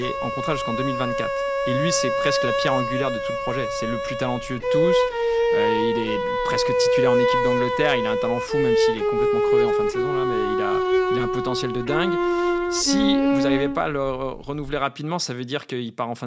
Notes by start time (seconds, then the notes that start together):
0.00 C#5
4.62 B4
5.10 A#4
6.06 B4
8.48 A4
8.99 G#4
9.93 F#4
11.87 F4
12.84 C#4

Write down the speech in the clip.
est en contrat jusqu'en 2024. Et lui, c'est presque la pierre angulaire de tout le projet. C'est le plus talentueux de tous. Euh, il est presque titulaire en équipe d'Angleterre. Il a un talent fou, même s'il est complètement crevé en fin de saison là, mais il a, il a un potentiel de dingue. Si vous n'arrivez pas à le renouveler rapidement, ça veut dire qu'il part en fin